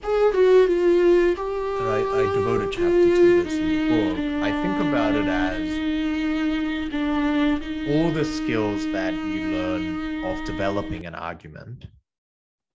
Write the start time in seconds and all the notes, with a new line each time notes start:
0.03 G#4
0.33 F#4
0.66 F4
1.36 G4
2.77 F4
3.44 D#4
4.16 D4
5.51 D#4
6.91 D4
7.61 D#4